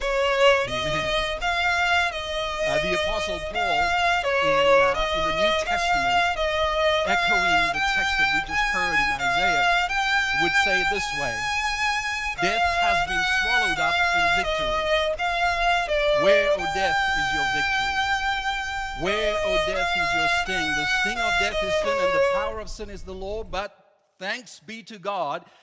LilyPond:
\new Staff \with { instrumentName = "violin" } { \time 4/4 \tempo 4 = 85 cis''4 dis''4 f''4 dis''4~ | dis''4 f''4 cis''4 dis''4 | f''4 dis''4 f''4 g''4 | gis''4 f''4 g''4. gis''8~ |
gis''4. f''4 fis''4 f''8~ | f''8 dis''4 f''4 d''4 g''8~ | g''2. dis''4 | f''4 fis''4 f''8 dis''8 cis''4 | }